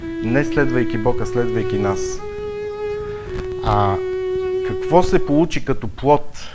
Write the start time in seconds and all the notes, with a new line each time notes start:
0.00 E4
1.08 F#4
2.17 G#4
3.26 F#4